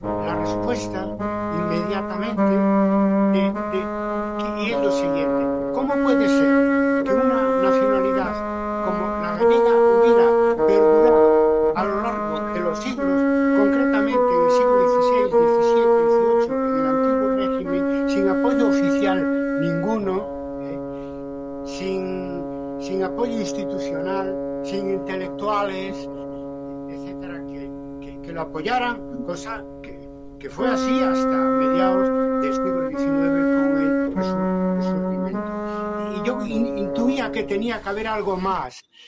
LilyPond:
\new Staff \with { instrumentName = "bassoon" } { \time 4/4 \tempo 4 = 51 gis,4 gis4 g4 gis4 | cis4 cis'4 c'4 gis4 | ais4 dis4 gis4 cis'4 | b4 ais4 c'4 cis'4~ |
cis'4 cis2.~ | cis1~ | cis2 c'2 | cis'4 fis4 gis4 cis4 | }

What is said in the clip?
la respuesta inmediatamente de, y es lo siguiente, ¿cómo puede ser que una nacionalidad como la gallega hubiera perdurado a lo largo de los siglos, concretamente en el siglo XVI, XVII, XVIII, en el antiguo régimen, sin apoyo oficial ninguno, eh, sin, apoyo institucional, sin intelectuales, etcétera, que, lo apoyaran, cosa que, fue así hasta mediados del siglo XIX con el resurgimiento. Y yo intuía que tenía que haber algo más